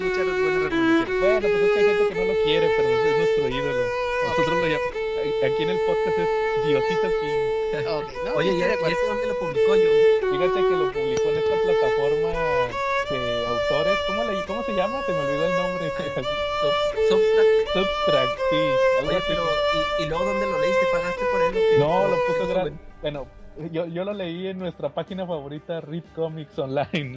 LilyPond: \new Staff \with { instrumentName = "violin" } { \time 4/4 \tempo 4 = 85 fis'4 e'8 fis'8 gis'4 a'4~ | a'4 b'2 a'4~ | a'2.~ a'8 b'8~ | b'4. a'4 fis'4 a'8~ |
a'4. b'8 cis''8 d''4.~ | d''8 cis''2~ cis''8 d''4 | a'4 d''4 c''4 d''4~ | d''8 c''4. b'8 a'8 b'4 | }